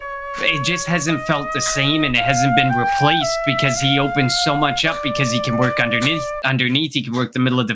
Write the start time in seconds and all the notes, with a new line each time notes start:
0.00 C#5
1.05 D#5
2.16 F5
2.69 G5
3.21 E5
3.74 F5
4.82 D5